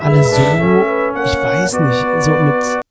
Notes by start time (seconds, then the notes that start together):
0.00 G#3 E4 B4 E5
0.31 D4
0.57 A3 C#4 A4
0.85 B4
1.14 A#3 C#5 F#5
1.71 B3 F#4 B4 D5